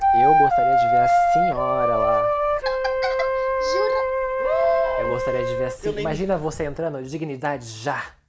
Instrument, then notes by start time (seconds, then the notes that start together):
flute
0.00 G5
0.49 F5
1.55 D5
2.62 C5